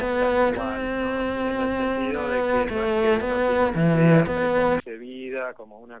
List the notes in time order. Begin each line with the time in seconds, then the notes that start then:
0.00 B3
0.56 C4
2.14 B3
2.69 A3
3.20 B3
3.75 E3
4.26 B3